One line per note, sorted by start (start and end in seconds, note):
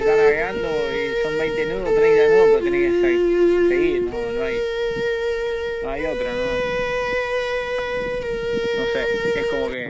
0.00 0.33 A4
0.33 1.83 A#4
1.85 2.60 A4
2.60 4.10 F4
4.11 5.98 A#4
5.98 8.22 B4
8.22 9.72 A#4